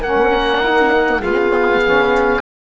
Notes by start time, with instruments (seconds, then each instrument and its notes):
0.00 cello A#3, saxophone C#4, horn A#4, oboe F#5
0.61 saxophone D#4
1.20 cello B3, saxophone F4, horn G#4, oboe F5
1.83 saxophone C#4